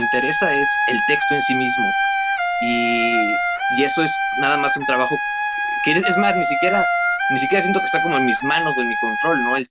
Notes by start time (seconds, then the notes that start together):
0.00 G#5
1.20 G5
2.37 F5
3.58 G5
4.79 G#5
6.02 F5
7.18 G5
8.39 G#5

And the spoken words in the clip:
interesa es el texto en sí mismo. Y, y eso es nada más un trabajo que es más, ni siquiera, ni siquiera siento que está como en mis manos o en mi control, ¿no? El